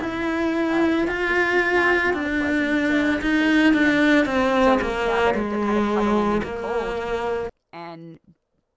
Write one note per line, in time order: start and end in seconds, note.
0.00 1.07 E4
1.07 2.13 F4
2.13 3.20 D4
3.21 3.73 D#4
3.73 4.25 D4
4.25 4.79 C4
4.81 5.34 A#3
5.34 6.41 G#3
6.43 7.50 A#3